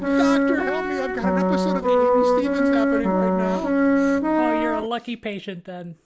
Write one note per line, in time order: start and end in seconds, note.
0.00 0.56 C#4
0.56 1.17 F#4
1.22 1.81 F#3
1.81 2.42 B3
2.42 3.02 C#4
3.03 3.62 F#3
3.62 4.21 C#4
4.21 4.82 D#4